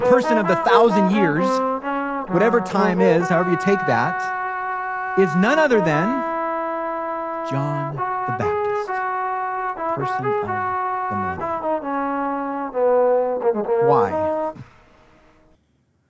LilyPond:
\new Staff \with { instrumentName = "trombone" } { \time 4/4 \tempo 4 = 132 b8 dis'8 e'8 ais8 dis'8 cis'8 c'4 | cis'4 fis4 gis8 ais8 fis'4~ | fis'1~ | fis'8 dis'8 e'2.~ |
e'4. fis'4 gis'4 fis'8~ | fis'4. e'8 fis'8 gis'8 fis'4~ | fis'4 e'8 dis'8 cis'2 | b4. ais16 gis16 ais4 dis'4 | }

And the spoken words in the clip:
person of the thousand years, whatever time is, however you take that, is none other than John the Baptist, person of the millennia. Why?